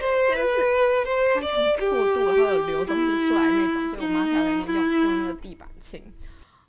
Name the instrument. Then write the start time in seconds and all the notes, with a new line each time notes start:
violin
0.00 C5
0.35 B4
1.04 C5
1.41 D5
1.79 G4
2.87 E4
4.00 D#4
4.66 E4